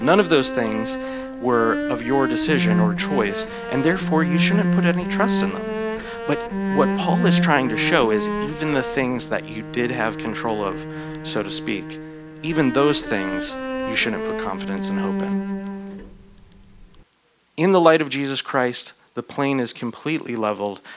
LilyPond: \new Staff \with { instrumentName = "cello" } { \time 4/4 \tempo 4 = 120 c'2. d'4 | dis'4 f4 g8 a8 ais4 | f2 g4 a4 | ais4 g4 f4 dis4 |
gis4 ais4 dis2~ | dis1~ | dis4 dis'4 d'4 c'4 | a4 g2. | }